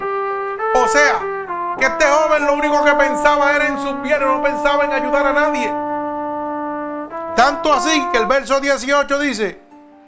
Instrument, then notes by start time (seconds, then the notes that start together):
trombone
0.00 G4
0.58 A4
1.19 G4
1.47 F4
1.79 E4
2.38 D4
3.56 C#4
4.16 D4
7.10 E4
7.73 F4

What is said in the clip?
O sea, que este joven lo único que pensaba era en sus bienes, no pensaba en ayudar a nadie. Tanto así que el verso 18 dice,